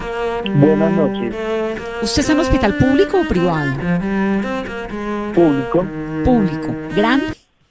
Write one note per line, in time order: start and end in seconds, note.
0.00 0.43 A#3
0.43 1.31 G3
1.31 1.76 A3
1.78 2.22 A#3
2.23 2.66 C4
2.66 3.11 D4
3.12 3.34 D#4
3.35 3.54 C4
3.54 3.76 F4
3.81 4.00 F3
4.00 4.43 G3
4.43 4.65 C4
4.66 4.89 A#3
4.90 5.34 G#3
5.35 5.80 A#3
5.81 6.90 D#3
6.90 7.33 D#4